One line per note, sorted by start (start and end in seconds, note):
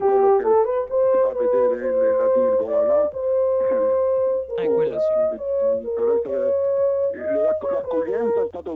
0.00 0.43 G4
0.43 0.65 A4
0.65 0.87 B4
0.90 1.33 C5
1.33 1.78 B4
1.81 2.67 C5
2.67 3.12 D5
3.13 4.47 C5
4.48 4.92 A#4
4.92 5.36 D#5
5.37 5.82 C#5
5.84 6.26 A#4
6.26 7.15 C#5
7.17 7.61 D#5
7.61 7.83 C#5
7.84 8.06 B4
8.06 8.51 A#4